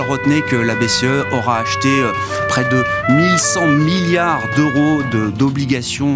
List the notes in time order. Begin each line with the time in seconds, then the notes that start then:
0.00 B4
1.52 C#5
2.29 D5
3.02 E5
3.42 D5
3.78 C#5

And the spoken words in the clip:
retenez que la BCE aura acheté euh, près de 1100 milliards d'euros d'obligations